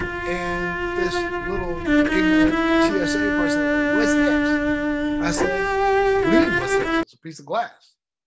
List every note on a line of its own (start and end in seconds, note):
0.00 1.85 F4
1.85 2.06 D4
2.08 2.49 D#4
2.49 2.89 E4
2.89 5.37 D4
5.43 6.23 G4
6.23 6.43 E4
6.44 6.61 F4
6.61 6.82 G4
6.83 7.03 E4